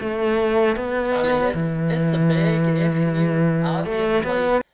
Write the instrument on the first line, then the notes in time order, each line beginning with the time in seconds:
cello
0.00 A3
0.76 B3
1.54 E3
3.85 A3
4.23 B3